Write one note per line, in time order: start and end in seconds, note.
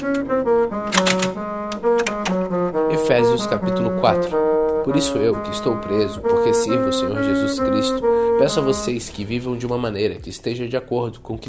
0.00 0.23 C#4
0.28 0.44 C4
0.44 0.67 A#3
0.70 0.93 G#3
0.93 1.34 F#3
1.34 1.79 G#3
1.82 2.04 A#3
2.05 2.26 G#3
2.26 2.49 F#3
2.49 2.72 F3
2.72 3.16 D#3
3.16 3.37 A#3
3.37 3.60 G#3
3.60 4.05 F#3
4.06 4.29 F3
4.30 4.86 D#3
4.87 5.30 C#3
5.30 6.21 G#3
6.23 6.66 A#3
6.66 7.12 C4
7.13 7.56 C#4
7.56 8.01 C4
8.01 8.46 A#3
8.46 8.92 G#3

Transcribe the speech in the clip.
Efésios capítulo 4 Por isso eu, que estou preso, porque sirvo o Senhor Jesus Cristo, peço a vocês que vivam de uma maneira que esteja de acordo com o que